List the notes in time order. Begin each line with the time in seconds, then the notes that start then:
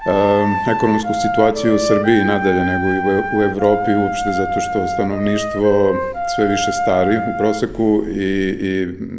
0.00 A5
1.02 F5
1.54 D5
2.03 G5
3.57 F5
5.09 D#5
5.62 C5
6.13 F5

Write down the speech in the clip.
ekonomsku situaciju u Srbiji nadalje, nego i u, u Evropi uopšte zato što stanovništvo sve više stari u proseku i, i